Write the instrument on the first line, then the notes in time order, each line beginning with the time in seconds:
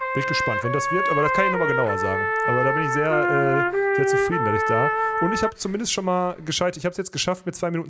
trumpet
0.00 C5
0.62 C#5
1.23 C5
1.54 A#4
1.87 A4
3.10 F4
3.72 G4
4.31 A4